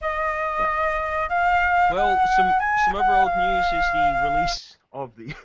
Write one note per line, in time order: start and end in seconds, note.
0.01 1.29 D#5
1.29 1.94 F5
1.95 2.59 F#5
2.59 2.92 G#5
2.97 3.24 F#5
3.24 4.55 F5